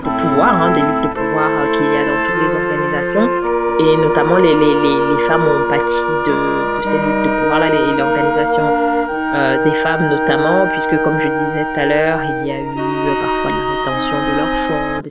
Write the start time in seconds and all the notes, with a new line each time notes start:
0.00 A2 C4 E4 A4
1.14 A3 E4 A4 C5
2.28 F3 F4
3.41 A#3 A#4 D5
6.27 G#3
6.82 G3 D#4 D#5
7.37 D#3
7.95 A#3 F5
8.54 D4
9.07 D#3 D#4 G5
12.47 A#5
12.74 D#4 F#4 D#5
13.87 C4 D#4 G#5